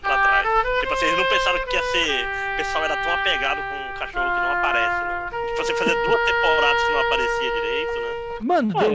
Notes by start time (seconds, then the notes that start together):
0.03 G4
0.43 A4
0.64 B4
0.84 C5
1.66 B4
2.07 G4
4.13 F4
5.31 A#4